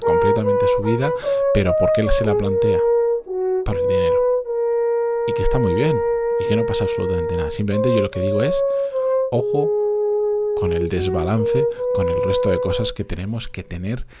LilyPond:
\new Staff \with { instrumentName = "horn" } { \time 4/4 \tempo 4 = 148 ais'4 b'4 ais'8 b'8 cis''4 | dis''4 cis''8 gis'8 ais'2 | fis'4 b'2 ais'4~ | ais'1~ |
ais'2. c''4 | cis''2 c''4 gis'4~ | gis'2. fis'4 | ais'4 b'2. | }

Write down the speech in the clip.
completamente su vida, pero ¿por qué se la plantea? Por el dinero. Y que está muy bien y que no pasa absolutamente nada. Simplemente yo lo que digo es, ojo con el desbalance, con el resto de cosas que tenemos que tener